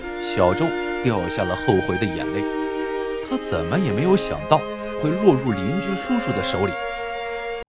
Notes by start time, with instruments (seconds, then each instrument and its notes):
0.00 cello D4, viola F4, violin A#4 F5
1.09 viola D#4, cello D#4, violin G5
2.18 violin G4 A#4
3.27 cello C4, violin G#4 D#5
4.38 cello G#3, viola G#4, violin C5
5.45 cello C#4, violin C#5 F5
6.04 cello C4
6.55 cello A#3, viola A#4